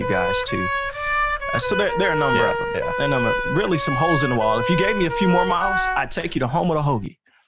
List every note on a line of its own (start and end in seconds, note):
0.00 0.47 B4
0.47 0.93 C#5
0.93 1.39 D5
1.39 1.62 C#5
1.62 1.85 B4
1.87 2.80 A#4
2.80 3.70 B4
3.70 4.39 C#5
4.39 5.09 B4
5.09 5.55 A#4
5.60 6.06 F#4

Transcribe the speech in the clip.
you guys to. Uh, so there, there are a number yeah, of them. Yeah. And I'm really some holes in the wall. If you gave me a few more miles, I'd take you to Home of the Hoagie,